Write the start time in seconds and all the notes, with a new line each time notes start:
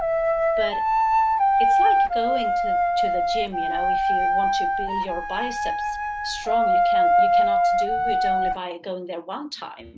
0.00 E5
0.70 A5
1.38 G5
2.08 F5
3.51 G5
4.87 A#5
5.06 G#5
6.45 F5
7.84 F#5